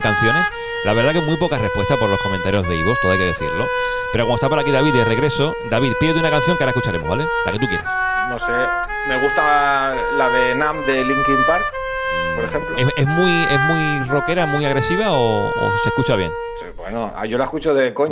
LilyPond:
\new Staff \with { instrumentName = "oboe" } { \time 4/4 \tempo 4 = 115 gis'4 ais'2 b'4~ | b'4 cis''4. b'4. | ais'2. b'4~ | b'4. ais'4 gis'8 fis'4 |
f'4 gis'2 ais'4~ | ais'8 c''8 d''4. c''4. | b'4 g'2 f'8 g'8 | a'4 ais'2. | }